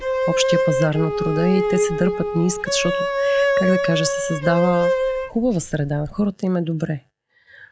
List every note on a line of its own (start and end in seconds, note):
0.00 0.88 C5
0.92 2.65 G#4
2.65 4.41 C#5
4.42 5.30 C5